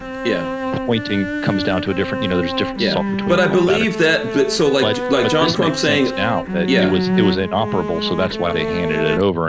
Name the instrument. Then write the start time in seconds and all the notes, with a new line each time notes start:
cello
0.00 C4
0.94 D4
1.87 C4
2.75 G3
3.68 A3
4.62 B3
5.53 C4
6.47 F#3
7.37 G#3
8.32 A3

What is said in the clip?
Yeah. Pointing comes down to a different, you know, there's different yeah. between. But I believe that, but so like but, like but John Crump saying now that yeah. it was it was inoperable, so that's why they handed it over.